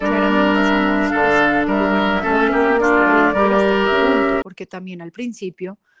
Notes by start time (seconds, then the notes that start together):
0.00 G3 D4 A#4 D5
0.54 E5
1.08 A4 F5
1.14 D3
1.66 G3 A#4 E5
2.21 A3 C#4 A4
2.52 A#3 G4
2.78 D4 F4 D5
3.06 A3
3.33 G3 G4 A#4
3.86 C#4 E5